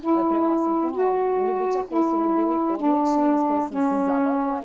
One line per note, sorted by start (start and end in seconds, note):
0.00 0.91 E4
0.91 1.84 F#4
1.87 2.77 E4
2.77 3.69 D4
3.69 4.61 C#4